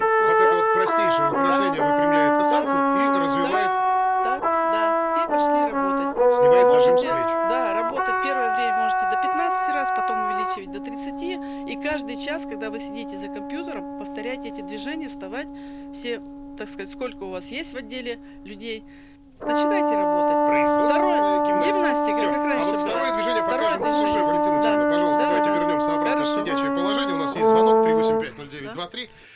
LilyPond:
\new Staff \with { instrumentName = "trombone" } { \time 4/4 \tempo 4 = 68 a'4 e'8 cis'8 d'4 cis'4 | fis'4 e'4 d'8 cis'8 b4 | e'4 fis'2. | cis'1~ |
cis'1~ | cis'2 d'2~ | d'2 e'4 d'4~ | d'2 cis'4 a4 | }